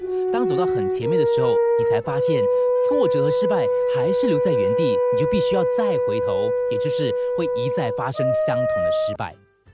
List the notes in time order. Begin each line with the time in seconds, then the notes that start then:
0.00 F#4
1.02 A#4
2.04 B4
8.14 D#5